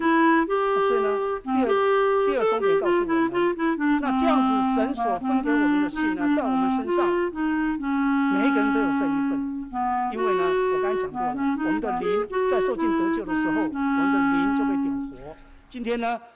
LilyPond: \new Staff \with { instrumentName = "clarinet" } { \time 4/4 \tempo 4 = 127 e'4 g'2 c'8 g'8~ | g'4 a'8 g'8 f'8 e'8 f'8 e'8 | d'8 c'2 ais8 c'8 d'8~ | d'8 dis'8 d'8 c'4 f'4 dis'8~ |
dis'8 cis'2.~ cis'8~ | cis'8 b4 fis'2 b8 | cis'8 dis'8 b8 gis'8 fis'4 e'4 | dis'4 cis'2. | }